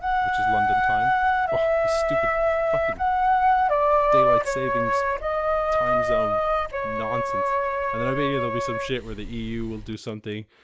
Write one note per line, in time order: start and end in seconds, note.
0.00 1.46 F#5
1.46 2.95 E5
2.97 3.69 F#5
3.69 4.43 D5
4.44 5.19 C#5
5.20 6.68 D#5
6.71 8.93 C#5